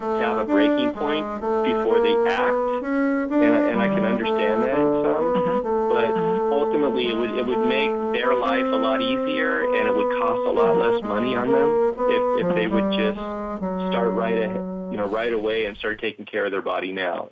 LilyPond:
\new Staff \with { instrumentName = "bassoon" } { \time 4/4 \tempo 4 = 128 a4 d'4 gis4 a4 | ais4 b4 cis'4 d'4 | g4 a4 d4 b4 | a2. gis4 |
a4. b8 c'2~ | c'8 b2 ais4 gis8~ | gis8 ais4 b4 f8 g4 | gis4 fis2. | }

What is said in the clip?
to have a breaking point before they act. And I, and I can understand that in some. Mhm. But Mhm. ultimately, it would it would make their life a lot easier, and it would cost a lot Mhm. less money on them if if they Mhm. would just start right ahead, you know, right away and start taking care of their body now.